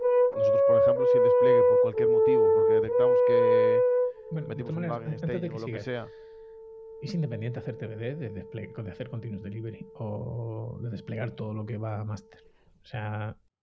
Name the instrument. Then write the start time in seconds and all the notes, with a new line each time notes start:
horn
0.00 B4
0.32 C#5
0.95 B4
1.93 A4
2.88 B4
4.15 A4